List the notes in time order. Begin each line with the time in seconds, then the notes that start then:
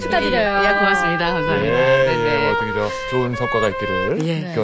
0.00 B4
0.43 G4
1.23 B4
1.66 C5
2.05 A#4
2.87 C5
3.32 C#5
3.69 C5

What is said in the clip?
축하드려요. 예, 고맙습니다. 감사합니다. 예, 네네. 예, 뭐 어떻게 저 좋은 성과가 있기를 예, 기원하겠습니다.